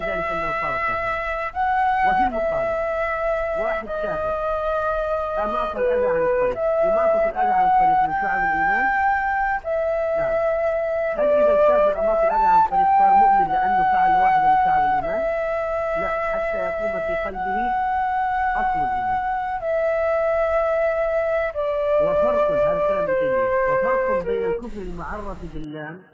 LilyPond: \new Staff \with { instrumentName = "flute" } { \time 4/4 \tempo 4 = 78 e''2 fis''4 e''4~ | e''4 dis''2~ dis''8 b'8~ | b'8 e''4 fis''4 g''4.~ | g''8 e''2 d''4 e''8 |
a''8 g''4 fis''2 e''8~ | e''2~ e''8 fis''4.~ | fis''4. e''2~ e''8 | d''2 c''4. ais'8 | }